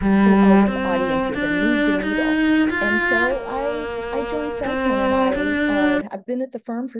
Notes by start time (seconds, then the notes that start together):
0.01 G3
0.66 C4
1.34 D4
2.02 D#4
2.69 F4
3.30 A#3
4.65 C4
5.35 D4